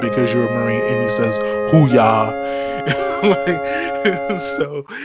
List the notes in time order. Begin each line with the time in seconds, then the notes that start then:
0.00 G#3 G#4 C5 D#5
1.87 C#4 C#5 F5